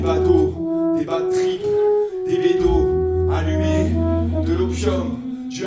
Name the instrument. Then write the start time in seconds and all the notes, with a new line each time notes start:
horn
0.00 F#4
0.54 E4
1.07 F#4
1.58 G#4
2.08 F#4
3.40 D#4
3.90 E4
4.33 D#4